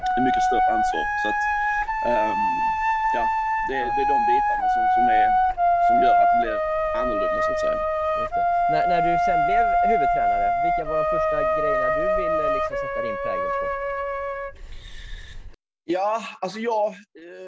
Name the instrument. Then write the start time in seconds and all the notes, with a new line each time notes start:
flute
0.00 F#5
0.91 G#5
1.86 A5
3.71 G#5
4.59 F#5
5.56 F5
6.44 D#5
8.30 F5
10.84 D#5
12.70 C#5